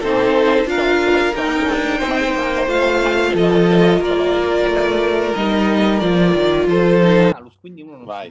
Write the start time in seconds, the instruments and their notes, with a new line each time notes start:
0.00 cello C4, viola D#4, violin A4 C5
0.64 cello D4, viola F4, violin A#4 F5
1.35 cello D#4, viola D#4, violin G5
1.68 cello D4
1.98 cello C4, violin C5
2.34 cello A#3
2.67 cello A3, viola F4, violin F5
3.33 cello F3, violin A4 D#5
3.98 cello A#3, violin A#4 D5
4.66 cello A3
5.34 cello G3, viola D#4, violin D#5
5.99 cello F3, viola F4, violin D5
6.34 cello D#3
6.67 cello F3, violin A4 C5
7.02 viola D#4